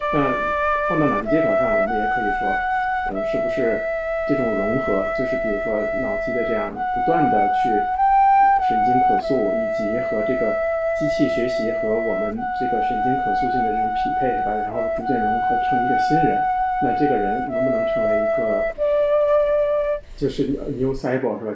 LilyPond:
\new Staff \with { instrumentName = "flute" } { \time 4/4 \tempo 4 = 96 d''2 e''4 fis''4~ | fis''4 e''2.~ | e''2~ e''8. fis''4~ fis''16~ | fis''8. g''4 fis''4 e''4~ e''16~ |
e''2.~ e''8. fis''16~ | fis''2.~ fis''8 e''8 | fis''1 | e''2 d''2 | }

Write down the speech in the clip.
那放到脑机接口上，我们也可以说，呃，是不是这种融合，就是比如说脑机的这样不断的去神经可塑，以及和这个机器学习和我们这个神经可塑性的这种匹配，是吧？然后逐渐融合成一个新人。那这个人能不能成为一个？就是 new cyber 是吧？